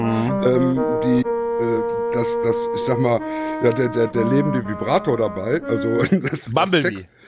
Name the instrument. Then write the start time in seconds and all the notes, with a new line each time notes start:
bassoon
0.00 G#3
0.26 G3
0.51 F3
0.74 D#3
1.23 A#3
3.18 D#4
4.13 G3
4.62 G#3
5.60 C#4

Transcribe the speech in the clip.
Mhm. Ähm, die äh, das, das, ich sag mal, ja, der, der, der lebende Vibrator dabei, also das, Bumblebee.